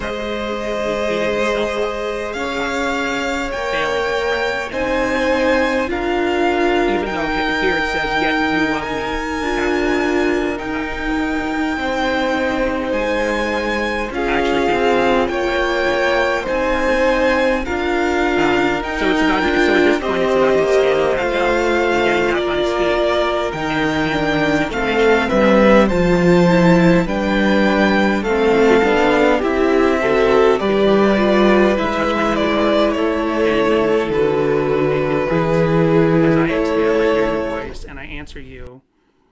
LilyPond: <<
  \new Staff \with { instrumentName = "violin" } { \time 4/4 \tempo 4 = 51 dis''2 f''4 g''4 | gis''4 f''4 g''4. gis''8~ | gis''4 g''2 gis''4 | f''4 g''4 gis''4 f''4 |
g''4 dis''4 f''4 d''4 | g''4 f''8 e''8 a''4 g''4 | f''4 e''4 d''4 e''8 d''8 | cis''4 b'2 cis''4 | }
  \new Staff \with { instrumentName = "violin" } { \time 4/4 c''2 cis''2 | c''4 ais'2.~ | ais'2 c''2 | gis'4 cis''4 c''4 ais'4~ |
ais'4 c''2 ais'4~ | ais'4 a'8 b'8 c''4 b'4 | a'4 g'8 a'8 b'2 | a'2 gis'4 a'4 | }
  \new Staff \with { instrumentName = "viola" } { \time 4/4 gis'2. ais'4 | dis'4 f'4 dis'2 | f'4 dis'2. | f'2 dis'4 f'4 |
dis'8 f'8 g'4 f'2 | dis'8 d'8 c'4 f'8 e'8 d'4 | c'8 d'8 e'8 fis'8 g'8 f'8 e'4~ | e'4 fis'4 e'2 | }
  \new Staff \with { instrumentName = "cello" } { \time 4/4 gis2 cis'4 ais4 | c'4 d'4 dis'2 | d'4 dis'4 c'4 gis4 | cis'8 c'8 ais4 c'4 d'4 |
dis'8 d'8 c'8 ais8 a4 ais4 | dis4 a8 g8 f4 g4 | a8 b8 c'4 g4 gis4 | a4 d4 e4 a4 | }
>>